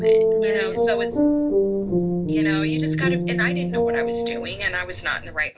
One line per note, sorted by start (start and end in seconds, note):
0.00 0.74 A3
0.74 1.11 A#3
1.15 1.49 D4
1.49 1.87 G3
1.90 2.25 F3
2.25 2.99 D#3
3.01 3.72 F3
3.72 4.46 A#3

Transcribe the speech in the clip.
it. Right. You know, so it's, you know, you just got to. And I didn't know what I was doing, and I was not in the right